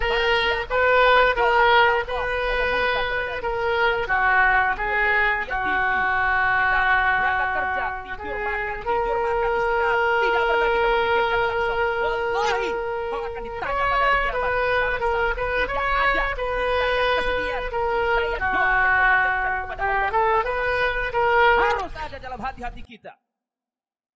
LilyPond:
\new Staff \with { instrumentName = "oboe" } { \time 4/4 \tempo 4 = 88 ais'4 b'4 ais'4 b'4~ | b'4 ais'4 fis'4 gis'4 | fis'1 | gis'4 ais'2.~ |
ais'1 | cis''4 b'4 ais'8 b'8 cis''4 | b'2 ais'4 fis'4~ | fis'4 g'8 a'8 b'4 ais'4 | }